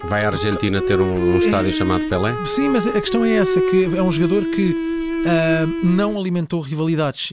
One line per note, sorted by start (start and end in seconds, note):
0.00 0.75 G#4
0.75 1.13 F#4
1.17 1.52 F4
1.52 2.10 D#4
2.10 3.06 G#4
3.06 3.83 F#4
3.85 6.16 E4